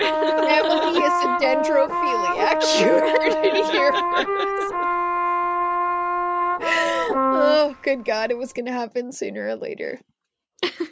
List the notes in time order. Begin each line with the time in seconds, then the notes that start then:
0.00 D#4
0.95 F4
1.42 D#4
1.89 F4
2.38 D#4
3.76 F4
4.23 G4
4.71 F4
6.61 E4
7.11 C4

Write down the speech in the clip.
Emily is a dendrophiliac. You heard it here first. Oh, good God! It was going to happen sooner or later.